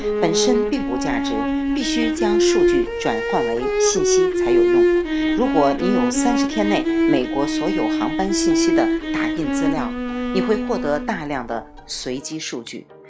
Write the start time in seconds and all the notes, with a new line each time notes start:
0.00 G#3
0.73 C#4
1.80 D#4
2.18 F4
2.86 A#4
3.60 G#4
3.95 F#4
4.32 F4
5.04 D#4
5.41 C#4
5.79 B3
6.13 C#4
6.50 D#4
6.84 E4
7.22 D#4
8.28 E4
9.01 D#4
9.43 C#4
9.76 B3